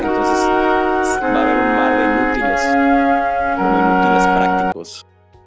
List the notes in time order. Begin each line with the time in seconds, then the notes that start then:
0.00 D#4 F#4 A#4 F#5
1.20 C4 D#4 G#4
2.39 C#4 F5
3.56 F#3 A#4 F#5